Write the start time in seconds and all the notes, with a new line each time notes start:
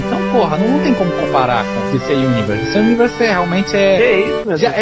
0.00 G3 G4 B4 D5
0.48 F#3 A4
0.76 B4
0.97 D3 G4 C5
1.22 F#4
1.48 G3 G4 B4
1.99 C3 C5 E5
2.47 C#3 E4 A4 G5
2.96 D3 D4 F#5
3.95 A3 F#4 D5